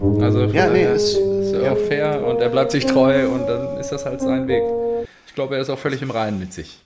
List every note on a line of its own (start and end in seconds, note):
0.00 0.54 G#2
0.56 1.12 G#3
1.12 1.68 G3
1.68 2.22 G#3
2.22 2.78 A#3
2.81 3.36 C4
3.36 4.19 C#4
4.19 4.47 C4
4.49 5.05 A#3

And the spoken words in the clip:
Also Ja, nee, ist ja. auch fair und er bleibt sich treu und dann ist das halt sein Weg. Ich glaube, er ist auch völlig im Reinen mit sich.